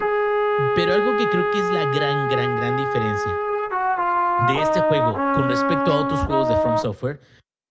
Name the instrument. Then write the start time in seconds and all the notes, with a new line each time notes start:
trombone
0.00 G#4
3.71 F#4
3.98 F4
4.57 D#4
5.15 C#4
6.29 D#4